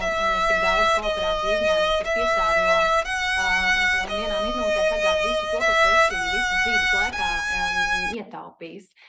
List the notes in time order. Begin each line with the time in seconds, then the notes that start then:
0.00 E5
1.02 D#5
2.04 E5
3.04 F#5
4.08 D#5
5.60 E5
6.10 F#5
7.12 G#5